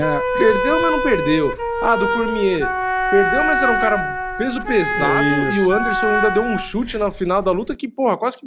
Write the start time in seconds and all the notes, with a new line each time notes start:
0.00 B4
1.58 A#4
2.59 F#4
4.65 G#4
5.68 F#4